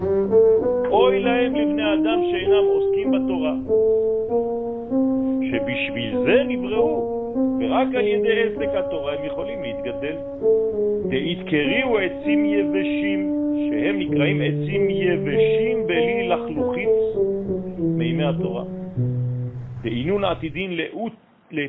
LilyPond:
\new Staff \with { instrumentName = "tuba" } { \time 4/4 \tempo 4 = 98 g8 a8 b8 g8 c'8 d'8 dis'8 f'8 | g'4 c'4 a4 ais4 | c'4 cis'4 b4 ais4 | c'4 gis4 cis'2~ |
cis'4 a8 gis8 fis4 cis'4 | d'2. d4 | g4 a4 ais4 b8 a8 | g8 fis8 e4 fis4 b,4 | }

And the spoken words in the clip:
אוי להם לבני אדם שאינם עוסקים בתורה, שבשביל זה נבראו, ורק על ידי עסק התורה הם יכולים להתגדל. דהתקריאו עצים יבשים, שהם נקראים עצים יבשים בלי לחלוכית מימי התורה. דעינון עתידין לאות,